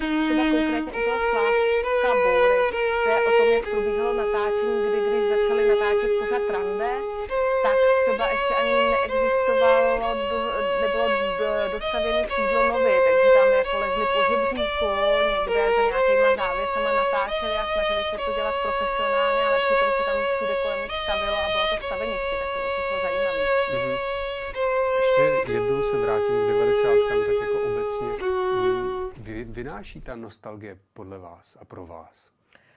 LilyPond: \new Staff \with { instrumentName = "violin" } { \time 4/4 \tempo 4 = 66 dis'4 ais'4 b'4 ais'4 | gis'1 | c''4 cis''4 c''4 cis''4~ | cis''4 dis''8 cis''8 c''4 cis''4 |
d''4 ais'8 c''8 cis''4 dis''4 | cis''2. dis''4 | cis''2. c''4 | gis'2. fis'4 | }